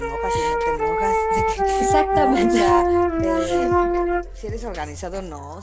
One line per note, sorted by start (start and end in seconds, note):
0.00 0.77 A#4
0.78 1.55 A4
1.56 2.33 G4
2.34 3.08 F4
3.08 3.47 E4
3.48 4.25 F4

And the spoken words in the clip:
enojas, y no te enojas, de que... Exactamente. O sea, de si eres organizado no,